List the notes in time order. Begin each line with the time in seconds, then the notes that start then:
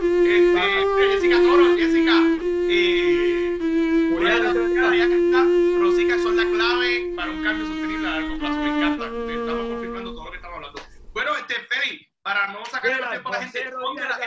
0.00 F4
0.61 G4
1.20 F4
1.78 E4
2.40 F4
3.60 E4
4.19 F4
7.19 D#4
8.40 D4
8.98 A#3